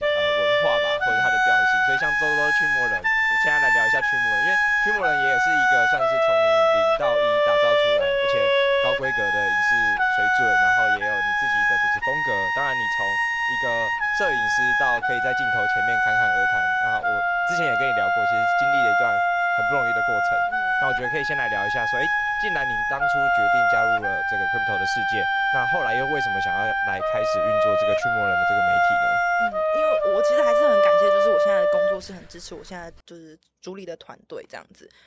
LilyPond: \new Staff \with { instrumentName = "clarinet" } { \time 4/4 \tempo 4 = 60 d''4 fis''4 gis''4 a''4 | gis''4 fis''4 e''4 d''4 | cis''4 gis''4 fis''4 gis''4 | ais''2 gis''4 fis''4~ |
fis''4 f''2.~ | f''8 fis''8 gis''2 f''4 | g''2. dis''4 | f''4. dis''8 d''2 | }